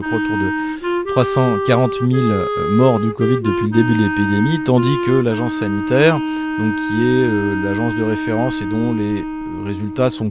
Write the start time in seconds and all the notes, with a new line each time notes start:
0.00 D#4
0.80 F4
1.04 G4
2.10 G#4
3.17 G4
3.41 F4
3.69 D#4
4.73 F4
5.26 D#4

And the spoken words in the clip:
crois autour de 340 000 euh, morts du Covid depuis le début de l'épidémie, tandis que l'agence sanitaire, donc qui est euh, l'agence de référence et dont les euh, résultats sont